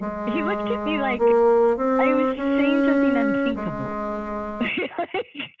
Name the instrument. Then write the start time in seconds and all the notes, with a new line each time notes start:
bassoon
0.00 G#3
1.18 A#3
1.76 C4
2.36 C#4
3.56 G#3